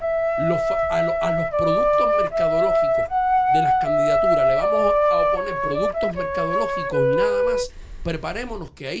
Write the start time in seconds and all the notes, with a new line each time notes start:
0.00 E5
1.51 D5
2.30 E5
3.08 F#5
3.84 E5
4.61 D5
5.35 C#5
5.73 D5
5.93 E5
6.14 C#5
6.91 B4